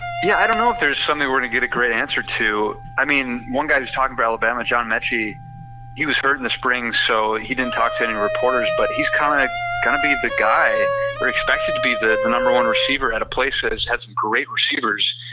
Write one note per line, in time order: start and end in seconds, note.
0.00 0.90 F5
0.90 7.60 G5
7.60 9.37 D#5
9.37 10.27 F5
10.29 11.16 C#5
11.16 12.05 D#5
12.07 12.96 C5